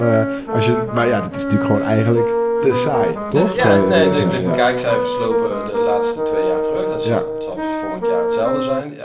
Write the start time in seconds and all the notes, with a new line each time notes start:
0.00 C#4
0.46 A3
0.86 G#3
1.30 C#4
2.14 A#3
2.68 B3
2.91 A#3
3.14 G#3
3.33 F#3
3.57 E3
4.00 F#3
4.42 B2
4.87 B3
5.28 A#3
5.49 G#3
5.73 A#3
6.15 D#3
7.56 D#4
8.01 A#3
8.43 C4